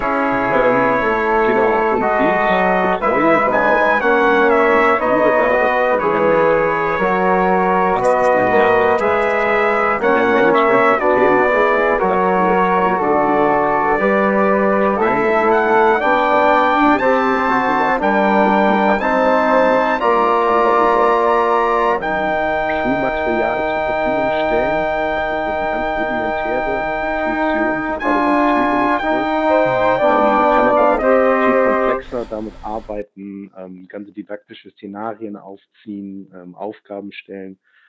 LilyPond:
<<
  \new Staff \with { instrumentName = "trumpet" } { \time 4/4 \tempo 4 = 60 cis''2 dis''4 e''8 gis''8 | fis''8 e''8 dis''4 cis''2 | dis''4 e''4 fis''8 e''8 d''4 | cis''4 d''2 e''8 fis''8 |
g''4 a''4 g''4 a''4 | ais''2 g''2~ | g''1 | gis''4 g''4.~ g''16 f''16 dis''4 | }
  \new Staff \with { instrumentName = "flute" } { \time 4/4 gis'4 a'2 b'4 | cis''4. b'4. ais'4 | b'2 cis''4 fis'8 gis'8 | ais'4 a'4 b'4 a'4 |
d''4 c''4 ais'4 c''4 | d''2 ais'2~ | ais'1~ | ais'4. c''8 d''4 c''4 | }
  \new Staff \with { instrumentName = "trombone" } { \time 4/4 e'2 fis'4 e'8 dis'8 | cis'4 dis'8 fis'8 gis'4 fis'4~ | fis'4 gis'4 cis'4 d'8 e'8 | fis'2 g'4 e'4 |
d'4 g'8 fis'8 d'4 dis'4 | f'2 dis'2~ | dis'1 | f'4 dis'4 d'4 g'4 | }
  \new Staff \with { instrumentName = "bassoon" } { \time 4/4 cis'8 b8 a4 gis8 fis8 gis4 | ais4 b4 e4 fis4 | b8 ais8 gis4 ais4 b4 | fis4 d4 g4 a4 |
b8. d'16 c'4 g4 c'4 | ais2 dis2~ | dis2. dis'4 | d'4 dis'4 b4 c'4 | }
>>